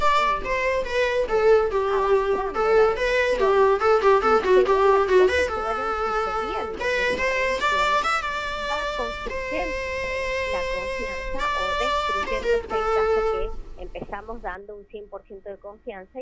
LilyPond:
\new Staff \with { instrumentName = "viola" } { \time 4/4 \tempo 4 = 142 d''4 c''4 b'4 a'4 | g'2 a'4 b'4 | g'4 a'8 g'8 a'8 fis'8 g'4 | fis'8 b'8 a'2. |
b'4 c''4 d''4 e''8 d''8~ | d''2 c''2~ | c''2. d''4~ | d''4 c''8 ais'8 a'2 | }